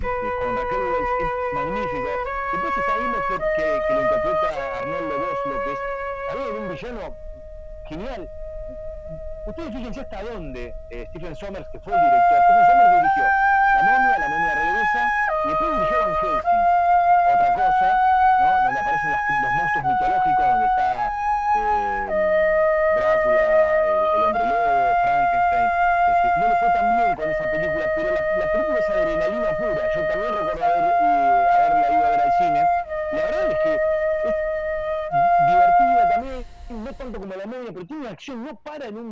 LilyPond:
\new Staff \with { instrumentName = "flute" } { \time 4/4 \tempo 4 = 53 b'2 cis''4 dis''4 | cis''2 dis''2~ | dis''2~ dis''8 f''4 g''8~ | g''8 gis''4 dis''4 f''4 fis''8~ |
fis''8 gis''4 fis''4 gis''4 dis''8~ | dis''4. f''2~ f''8 | dis''2. f''4~ | f''4 dis''2 f''4 | }